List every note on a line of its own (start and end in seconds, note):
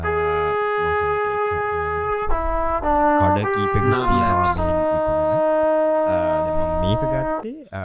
0.03 2.30 G#4
2.30 2.82 E4
2.82 3.39 D4
3.43 4.00 G4
4.00 4.57 F4
4.57 7.42 D#4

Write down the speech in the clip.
මසල්ට කඩ කීපෙකු තියෙනවා මේන් විකුණන. දෙම මේක ගත්තේ